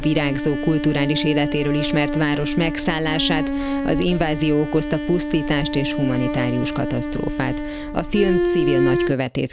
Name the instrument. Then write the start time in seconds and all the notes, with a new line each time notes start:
viola
0.00 D4
3.03 C#4
4.09 D4
8.13 F4